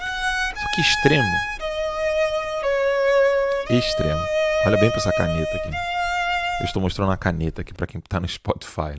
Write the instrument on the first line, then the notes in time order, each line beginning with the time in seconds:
violin
0.00 F#5
0.55 G#5
1.59 D#5
2.62 C#5
3.65 D#5
5.71 F5